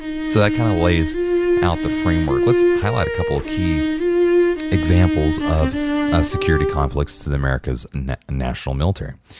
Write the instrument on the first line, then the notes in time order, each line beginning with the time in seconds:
viola
0.00 D#4
1.14 F4
1.73 D#4
2.28 F4
2.82 A#4
3.44 D#4
3.99 F4
4.56 D#4
5.40 D4
5.59 C4
5.72 D4
6.30 G4